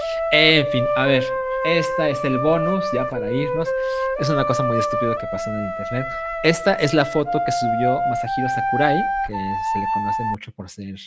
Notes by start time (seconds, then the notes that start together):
0.00 E5
0.53 D5
1.04 C5
2.07 D5
3.12 B4
3.64 C5
4.15 D5
5.16 E5
7.24 F5
8.24 G5
9.32 A5